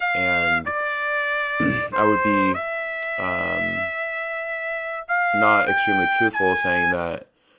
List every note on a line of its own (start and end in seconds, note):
0.00 0.62 F5
0.65 1.91 D5
1.91 2.53 C5
2.53 5.06 E5
5.08 5.66 F5
5.66 6.30 G5
6.32 6.95 G#5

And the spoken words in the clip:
And I would be um, not extremely truthful saying that,